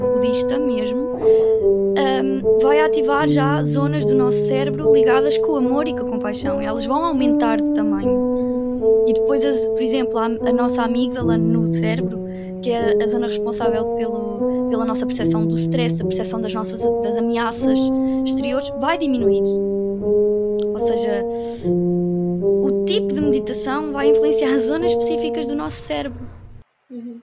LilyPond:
\new Staff \with { instrumentName = "tuba" } { \time 4/4 \tempo 4 = 75 b4. a8 g4 a4 | d4 gis4 a4 b4 | cis'4 d'4 b4 a4~ | a4 b4 e4 fis4 |
gis4 ais4 b4 e4 | fis4 ais4 c'4 cis'4 | g4 gis4 ais4 f4 | g4 gis4 a4 ais4 | }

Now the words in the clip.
budista mesmo, ahm, vai ativar já zonas do nosso cérebro ligadas com o amor e com a compaixão. E elas vão aumentar de tamanho. Uhum. E depois, por exemplo, a, a nossa amígdala no cérebro, que é a zona responsável pelo, pela nossa percepção do stress, a percepção das nossas das ameaças exteriores, vai diminuir. Ou seja, o tipo de meditação vai influenciar zonas específicas do nosso cérebro. Uhum.